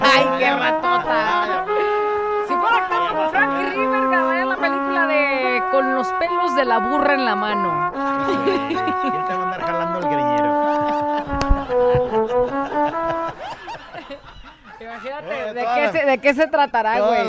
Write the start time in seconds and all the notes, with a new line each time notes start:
0.00 C4
0.42 C#4
0.62 D#4
0.82 F4
1.05 D#4
1.26 F4
1.47 F#4
1.66 G#4
2.48 F4
2.72 F#4
2.89 F4
3.12 D#4
3.35 C#4
3.73 C4
4.58 C#4
5.42 F#4
6.25 F4
6.65 F#4
7.51 F4
7.93 C#4
8.73 F#4
9.60 E4
10.01 D4
11.26 C#4
11.67 B3
12.10 A3
12.27 B3
12.48 C#4
12.73 D4
12.91 E4